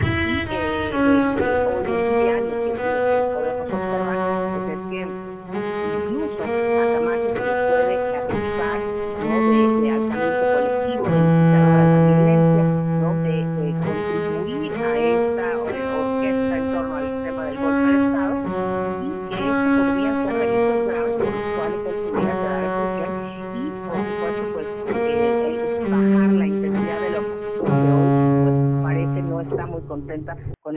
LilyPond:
\new Staff \with { instrumentName = "double bass" } { \time 4/4 \tempo 4 = 65 e'8 dis'8 cis'8 b8 ais4 b4 | fis2 gis4 ais4 | b4 gis4 a4 b4 | e2. gis4 |
ais4 c'2 cis'4 | fis4 cis'4 ais4 gis4 | fis2 gis4 ais4 | g4 gis4 cis2 | }